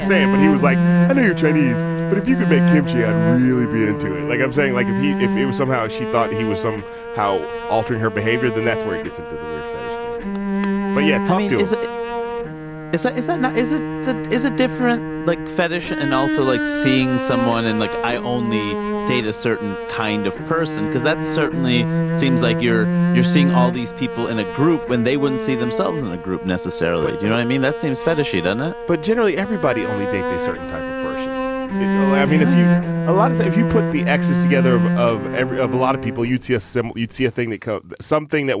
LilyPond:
\new Staff \with { instrumentName = "cello" } { \time 4/4 \tempo 4 = 53 g8 f8 e4 f8 e8 d4 | g4 a4 ais4 a4 | ais4 g4 ais4 dis4~ | dis2 dis'8 d'8 c'8 ais8 |
gis4 ais4 dis4 e4 | f4 ais4 a4 ais4~ | ais2 b4 c'4 | g8 f8 e4 f4 c4 | }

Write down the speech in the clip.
I'm saying. But he was like, I know you're Chinese, but if you could make kimchi, I'd really be into it. Like I'm saying, like if he, if it was somehow she thought he was somehow altering her behavior, then that's where it gets into the weird fetish thing. But yeah, talk I mean, to is him. it is that is that not is it the, is it different like fetish and also like seeing someone and like I only date a certain kind of person because that certainly seems like you're you're seeing all these people in a group when they wouldn't see themselves in a group necessarily. But- Do you know what I mean? That seems fetishy, doesn't it? but generally, everybody only dates a certain type of person. It- uh, I mean, if you a lot of times, if you put the X's together of, of every of a lot of people, you'd see a sim, you'd see a thing that co- something that